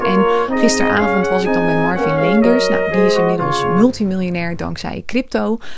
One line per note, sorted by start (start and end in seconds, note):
0.00 0.47 A#3
0.00 0.48 F4
0.00 0.49 A#4
0.00 0.48 C#5
0.47 0.95 C4
0.47 0.97 D#4
0.47 1.96 G#4
0.47 0.98 D#5
0.98 1.44 C#4
0.98 1.45 C#4
0.98 1.22 F5
1.22 1.45 F#5
1.44 1.93 C4
1.44 1.92 D#4
1.44 1.93 G#5
1.93 2.19 A#3
1.93 2.41 C#4
1.93 2.91 C#5
1.93 2.17 F#5
2.17 2.42 G#3
2.17 2.41 F5
2.41 2.90 F#3
2.41 2.90 A#4
2.41 3.38 D#5
2.90 3.40 G#3
2.90 3.15 G#4
2.90 3.39 C5
3.15 3.38 F#4
3.38 3.88 C#3
3.38 3.87 F4
3.38 3.89 G#4
3.38 3.88 C#5